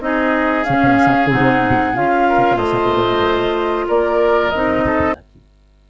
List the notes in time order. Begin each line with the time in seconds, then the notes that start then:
0.00 C4 D#4 G#4 D#5
0.63 C#4 F5
1.29 C4 D#4 F#5
1.94 C#4 F4 F5
2.28 A#4
2.56 A3 C5 D#5
3.87 A#3 A#4 D5
4.50 C4 D#4 D#5
4.86 A4